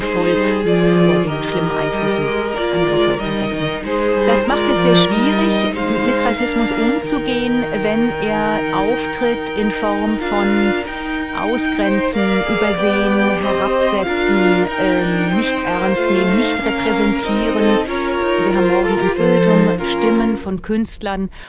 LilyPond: <<
  \new Staff \with { instrumentName = "violin" } { \time 4/4 \tempo 4 = 94 c''4 d''4 dis''2 | d''4 dis''4 c''4 d''4 | dis''4 f''2 g''4~ | g''1 |
f''4 g''2 f''4 | g''4 dis''4 f''4 g''4~ | g''4 f''2 dis''4 | cis''4 c''8 ais'8 c''4 ais'4 | }
  \new Staff \with { instrumentName = "violin" } { \time 4/4 gis'2 ais'2~ | ais'2 gis'4 ais'4~ | ais'4 c''4 ais'2~ | ais'1~ |
ais'2~ ais'8 c''8 d''4~ | d''4 c''4 ais'2 | c''2 ais'4. a'8 | ais'4. a'16 g'16 a'4 f'4 | }
  \new Staff \with { instrumentName = "viola" } { \time 4/4 dis'4 f'4 g'2 | f'4 dis'2 f'4 | dis'2 d'4 dis'4~ | dis'1 |
f'4 dis'2 ais'8 gis'8 | g'2 f'4 dis'4~ | dis'4 f'8 dis'8 cis'4 dis'4 | f'2~ f'8 dis'8 cis'4 | }
  \new Staff \with { instrumentName = "cello" } { \time 4/4 gis8 g8 f4 dis4 g8 gis8 | ais8 gis8 g8 dis8 gis8 g8 gis8 f8 | g4 gis4 ais4 dis4~ | dis2. dis'4 |
d'4 dis'2 ais4 | b4 c'4 d'4 dis'8 d'8 | c'8 ais8 a4 ais4 c'4 | cis'8 dis'8 f'4 f4 ais4 | }
>>